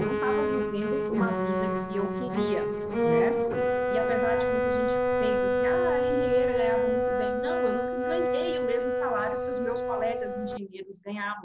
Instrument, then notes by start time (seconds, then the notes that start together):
double bass
0.00 G#3
1.17 F#3
2.35 G#3
2.93 A#3
3.52 B3